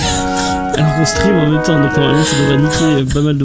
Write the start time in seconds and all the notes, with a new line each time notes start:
0.00 F#3 C#4 A#4 F#5
0.74 G#3 B3 G#4 E5
1.12 A#3 C#4
1.48 B3 D#4 F#4 D#5
1.91 A#3 C#5
2.25 G#3 G#4 B4
2.62 F#4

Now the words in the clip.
alors qu'on stream en même temps donc normalement ça devrait niquer euh, pas mal de